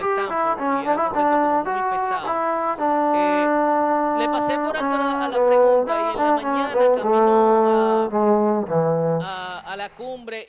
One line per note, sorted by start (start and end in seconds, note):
0.00 0.28 G4
0.29 0.57 E4
0.58 0.85 C#4
0.85 0.96 D4
0.96 1.10 E4
1.13 1.65 D4
1.65 2.21 F#4
2.26 2.78 E4
2.78 4.74 D4
4.79 5.32 C#4
5.32 5.86 B3
5.86 6.14 E4
6.17 6.41 D4
6.41 6.69 C#4
6.73 7.01 B3
7.02 8.10 A3
8.10 8.66 G#3
8.67 9.23 E3